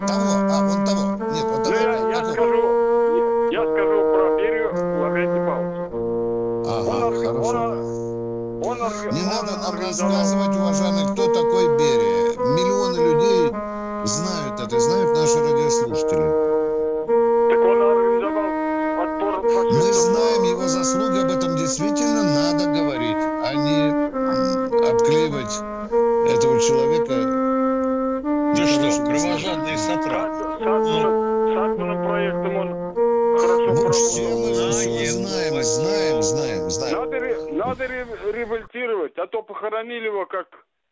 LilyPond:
\new Staff \with { instrumentName = "bassoon" } { \time 4/4 \tempo 4 = 51 g4 a4 ais4 dis4 | f4 ais,2~ ais,8 gis8~ | gis8 g4 ais4 b8 ais8 gis8~ | gis8 ais4 dis4 ais4 dis'8~ |
dis'8 ais4 c'4 d'4 dis'8 | d'8 c'8 ais8 gis8 ais4 c'4 | d'4 dis'4 a4 f4 | ais4 ais,4 dis2 | }